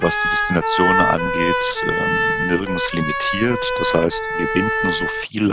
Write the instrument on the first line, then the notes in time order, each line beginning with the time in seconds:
oboe
0.00 G#4
0.61 A4
1.17 B4
1.74 A4
2.65 B4
2.89 C#5
3.48 B4
4.09 A4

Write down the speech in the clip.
was die Destination angeht, ähm, nirgends limitiert. Das heißt, wir binden so viel